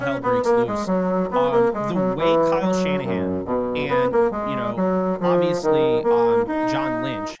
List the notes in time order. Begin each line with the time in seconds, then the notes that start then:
0.00 C#4
0.22 B3
0.44 A#3
0.67 G#3
0.86 F#3
1.30 B3
1.50 A#3
1.73 G#3
1.93 F#3
2.18 E3
2.60 F#3
3.03 F#2
3.44 B2
3.88 B3
4.11 A#3
4.30 G#3
4.76 F#3
5.19 F3
5.62 D#3
6.03 A#3
6.46 D#4